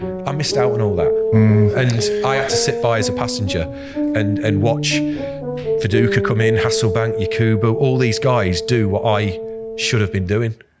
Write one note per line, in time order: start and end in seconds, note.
0.00 0.48 F#3
0.50 0.97 G#3
0.97 1.46 A3
1.48 1.72 G#3
1.72 1.95 F#3
1.95 2.45 G#3
2.49 2.97 A#3
2.97 3.45 B3
3.45 3.93 C#4
3.93 4.43 D4
4.43 4.90 D3
4.90 5.15 D4
5.17 5.41 C#4
5.41 5.64 B3
5.64 5.88 A3
5.90 6.37 G3
6.37 10.30 A3